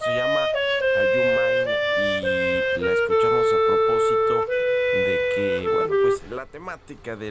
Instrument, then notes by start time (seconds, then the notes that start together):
clarinet
0.00 D#5
0.54 C#5
0.81 C5
1.65 D5
2.23 C5
2.80 A#4
3.08 A4
4.47 B4
5.63 A4
5.89 G4